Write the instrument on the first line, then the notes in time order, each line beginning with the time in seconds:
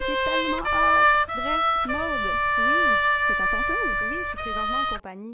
oboe
0.00 C5
0.64 D5
1.27 E5
1.88 D5
4.36 D#5